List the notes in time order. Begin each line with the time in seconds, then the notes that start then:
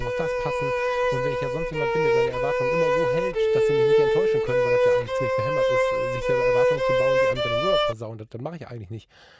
0.00 B4
1.72 A#4
2.32 B4
3.33 A4
4.46 B4
5.06 C5
6.21 B4
6.77 C5
7.35 D5